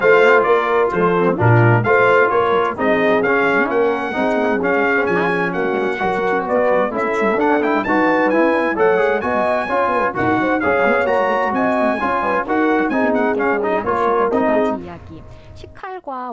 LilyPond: <<
  \new Staff \with { instrumentName = "trumpet" } { \time 4/4 \tempo 4 = 130 f''4 d''4 c''4 ais'4 | f''4 cis''4 dis''4 f''4 | fis''2 f''4 gis''4 | fis''2 d''4 e''4 |
fis''8 g''8 a''4 gis''4 fis''4 | gis''2 fis''4 f''4 | ais''4 gis''2 fis''4 | gis''8 fis''8 f''8 dis''8 cis''4 dis''4 | }
  \new Staff \with { instrumentName = "horn" } { \time 4/4 c''4 ais'4 a'4 f'4 | c''4 ais'4 gis'2 | ais'4 gis'2. | fis'4 ais'4 b'4 a'4~ |
a'4 b'2 cis''4 | dis''4 cis''8 b'8 ais'8 c''8 cis''4~ | cis''4 dis''4 cis''8 b'8 ais'4 | gis'2 ais'4. gis'8 | }
  \new Staff \with { instrumentName = "trombone" } { \time 4/4 f'2~ f'8 c'8 d'4 | f'2 dis'4 cis'4~ | cis'4 dis'4 cis'2~ | cis'4 fis'2 e'4 |
d'8 e'8 fis'4 e'4 a'8 gis'8 | fis'4 f'4 fis'4 gis'4 | fis'2 f'4 fis'4 | dis'4 cis'8 dis'8 f'4 dis'4 | }
  \new Staff \with { instrumentName = "tuba" } { \time 4/4 a4 ais4 f4 ais,4 | a4 ais4 c'4 cis'4 | ais4 c'4 cis'4 f4 | ais4 fis4 b4 cis'4 |
d'4 dis'4 e'4 a4 | b4 cis'4 dis'4 cis'8 b8 | ais4 c'4 cis'4 dis'4 | c'4 cis'4 ais4 c'4 | }
>>